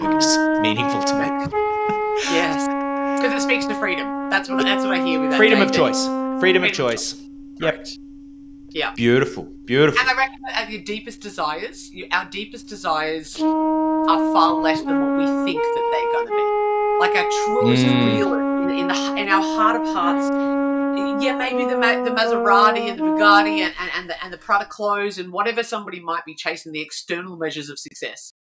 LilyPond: \new Staff \with { instrumentName = "saxophone" } { \time 4/4 \tempo 4 = 81 dis'4 cis'4 gis'4 cis'4~ | cis'2 c'2~ | c'4 cis'2.~ | cis'1~ |
cis'2 dis'2 | cis'4 ais'4 gis'2 | cis'2 dis'4 cis'4~ | cis'4 b4 ais4 dis'4 | }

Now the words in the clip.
Burgers. Meaningful to me. yes because it speaks to freedom that's what that's what i hear with that Freedom Dave, of choice. Freedom of Freedom of choice. Yep. Correct. Beautiful. Beautiful. And I reckon that our- your deepest desires, our deepest desires are far less than what we think that they're going to be. Like our truest, Mm. realest, in, in, the, in our heart of hearts, yeah, maybe the the Maserati and the Bugatti and, and, and the and the Prada clothes and whatever somebody might be chasing the external measures of success.